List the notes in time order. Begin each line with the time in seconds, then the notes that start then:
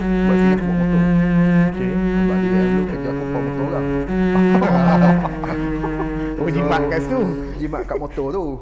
0.00 F#3
0.59 F3
1.73 F#3
2.92 C#3
4.08 F#3
4.63 F3
5.21 D#3
6.37 C#3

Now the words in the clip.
Sebab sini aku bawa motor Okey. Sebab di UM dulu kerja aku pau motor orang Oh jimat kat situ. Jimat kat motor tu